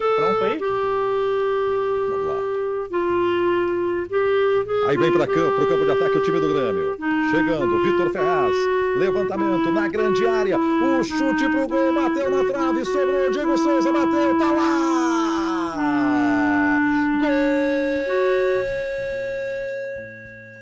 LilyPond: \new Staff \with { instrumentName = "clarinet" } { \time 4/4 \tempo 4 = 103 a'4 g'2.~ | g'4 f'2 g'4 | gis'8 f'8 g'2. | dis'4 f'4 fis'2 |
e'4 fis'4 e'4 dis'4 | e'4 fis'8 e'8 fis'4 e'4~ | e'2. d'4~ | d'2. fis'4 | }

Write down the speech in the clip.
Pronto aí? Vamos lá. Aí vem para o campo de ataque o time do Grêmio. Chegando, Vitor Ferraz. Levantamento na grande área. O chute pro gol, bateu na trave, sobrou. Diego Souza bateu, tá lá! Gol!